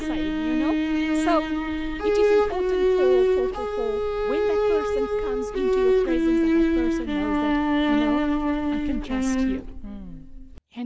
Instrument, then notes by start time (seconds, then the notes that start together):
viola
0.00 D#4
1.99 G#4
2.50 F#4
3.54 G#4
5.54 F#4
6.06 E4
7.06 D4
9.07 C4